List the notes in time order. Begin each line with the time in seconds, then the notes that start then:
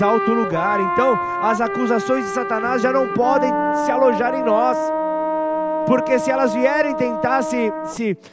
0.00 G4
0.54 F4
1.61 G4
3.21 D4
4.23 D#4